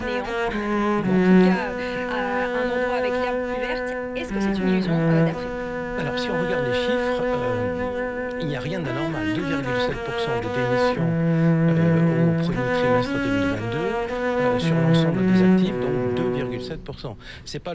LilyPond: \new Staff \with { instrumentName = "cello" } { \time 4/4 \tempo 4 = 115 b8 ais8 gis4 fis4 b4~ | b1~ | b16 g8 fis8 e4 b4.~ b16~ | b1~ |
b4 e'8 dis'8 cis'8 b8 ais4 | b4 e2. | b4 cis'4 ais4 b4 | e4 fis4 b,2 | }